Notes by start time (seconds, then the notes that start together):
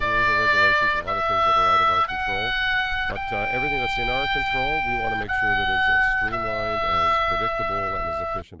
0.00 D5
1.07 E5
2.08 F#5
3.14 G5
5.28 F#5
6.32 E5